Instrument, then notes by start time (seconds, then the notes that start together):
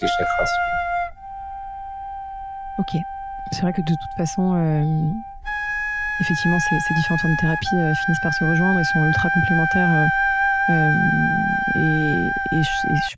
flute
0.00 F5
1.10 G5
5.44 G#5
7.64 G5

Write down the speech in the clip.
les chakras, si tu veux. Ok. C'est vrai que de toute façon, euh, effectivement, ces, différentes formes de thérapie euh, finissent par se rejoindre et sont ultra complémentaires. Euh, euh et, je,